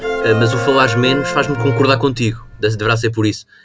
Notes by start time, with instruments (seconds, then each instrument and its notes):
0.00 tuba A3, horn C4, oboe F4, violin F5
0.21 violin D#5
0.48 tuba A#3, violin C#5
0.76 horn A#3
1.01 tuba F3, violin C5
1.26 horn A3
1.51 tuba A#2, horn C#4, violin A#4